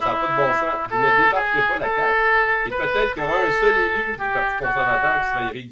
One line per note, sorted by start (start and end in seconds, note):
0.00 0.88 E4
0.90 1.35 A4
1.35 1.80 G#4
1.82 2.70 A4
2.70 3.15 B4
3.17 4.18 A4
4.18 4.62 G4
4.62 5.52 F#4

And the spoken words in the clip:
ça n'a pas de bon sens. Vous ne débarquerez pas la CAQ. Et peut-être qu'il y aura un seul élu du Parti conservateur qui sera Éric